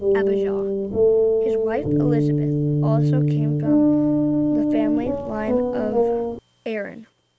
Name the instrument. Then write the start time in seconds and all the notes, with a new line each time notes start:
tuba
0.00 G3
0.93 A3
1.84 D3
3.64 D4
5.05 C#4
5.46 B3
5.92 A#3